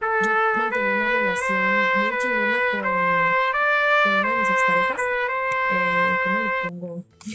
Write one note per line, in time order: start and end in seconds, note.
0.01 0.71 A4
0.71 1.41 B4
1.41 2.11 C5
2.11 2.81 B4
2.83 3.53 C5
3.53 4.23 D5
4.23 4.94 C5
4.97 5.28 B4
5.28 6.69 C5